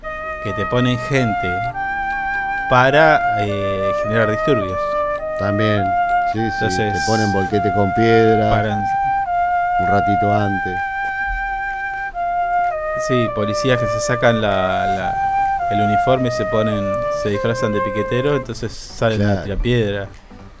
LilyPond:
\new Staff \with { instrumentName = "flute" } { \time 4/4 \tempo 4 = 104 dis''2 f''4 g''4~ | g''4 f''4 d''4 dis''4 | d''4 dis''4 f''4 g''4~ | g''4 f''2 g''4 |
f''2 g''2~ | g''4 f''4 dis''4 d''4~ | d''4 dis''8 f''8 g''4 f''4 | dis''4 d''4 c''2 | }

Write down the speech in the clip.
que te ponen gente para eh, generar disturbios. También, sí, sí. Entonces, te ponen volquete con piedra un ratito antes. sí, policías que se sacan la, la- el uniforme y se ponen, se disfrazan de piqueteros, entonces salen a Claro. tirar piedra.